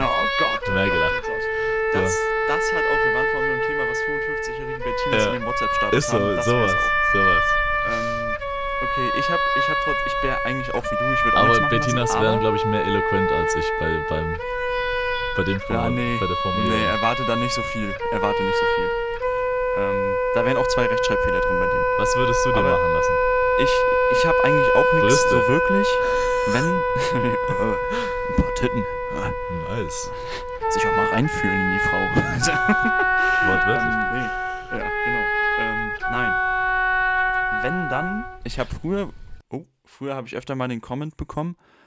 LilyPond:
\new Staff \with { instrumentName = "oboe" } { \time 4/4 \tempo 4 = 50 cis''8 b'8 a'2. | b'8 cis''8 d''2 cis''4~ | cis''4 d''4 a'2 | b'4 cis''2 ais'4 |
b'1~ | b'1~ | b'4. a'8 gis'4 fis'4~ | fis'4 gis'4 fis'2 | }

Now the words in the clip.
so. Oh Gott, oh Mehr Gott, gelacht. oh Gott. Das, das hat auch, wir waren vorhin beim Thema, was 55-jährige Bettinas Ja. in dem WhatsApp-Status Ist haben. so, das wär's sowas, auch. sowas. Ähm, okay, ich habe ich hab trotz, ich wäre eigentlich auch wie du, ich würde auch Aber nichts machen Bettinas lassen, wären, glaube ich, mehr eloquent als ich bei, beim, bei dem ja, Formul nee, bei der Formulierung. nee, erwarte da nicht so viel, erwarte nicht so viel. Ähm, da wären auch zwei Rechtschreibfehler drin bei denen. Was würdest du dir Aber- machen lassen? Ich, ich habe eigentlich auch nichts so wirklich, wenn äh, ein paar Titten, Nice. sich auch mal reinfühlen in die Frau. Wortwörtlich. Ähm, nee, ja, genau. Ähm, nein. Wenn dann, ich habe früher, oh, früher habe ich öfter mal den Comment bekommen,